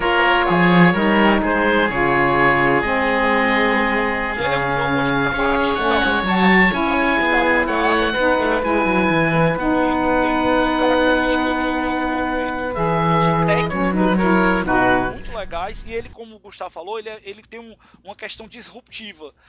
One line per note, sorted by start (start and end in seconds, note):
0.00 0.46 A#3
0.00 0.93 F4
0.00 0.45 A#4
0.00 1.41 C#5
0.46 0.94 F3
0.46 0.93 G#4
0.93 1.41 G3
0.93 1.88 D#4
0.93 1.41 A#4
1.42 1.89 G#3
1.42 5.31 G#4
1.42 1.89 C5
1.89 2.83 C#3
1.89 2.82 F4
1.89 2.82 C#5
2.82 4.37 G#3
2.82 4.36 C4
2.82 4.35 D#5
4.36 5.32 C#3
4.36 5.33 C#4
4.36 5.75 F5
5.32 5.77 C#4
5.32 5.78 G#4
5.32 7.21 C#5
5.75 6.01 A3
5.75 6.26 C#4
5.75 6.22 F#5
6.04 6.23 G#3
6.23 6.70 F#3
6.23 6.70 F#4
6.23 6.73 A5
6.70 7.19 C#4
6.70 8.12 E4
6.70 7.67 G#5
7.19 7.67 B3
7.19 7.67 G#4
7.67 8.14 A3
7.67 8.13 C#5
7.67 8.61 F#5
8.13 8.38 B3
8.13 8.62 D#4
8.13 14.15 B4
8.38 8.62 A3
8.62 8.85 G#3
8.62 9.56 E4
8.62 9.58 G#5
8.85 9.08 F#3
9.09 9.56 E3
9.56 12.75 B3
9.56 12.74 D#4
9.56 12.74 F#5
12.74 13.71 E3
12.74 13.69 G#4
12.74 13.45 E5
13.46 13.69 D#5
13.69 14.63 F#3
13.69 13.93 C#4
13.69 13.92 C#5
13.93 14.17 D#4
13.93 14.17 B4
14.17 14.64 E4
14.17 14.65 A#4
14.17 14.64 C#5
14.63 15.10 B2
14.63 15.11 D#4
14.63 15.13 F#4
14.63 15.13 B4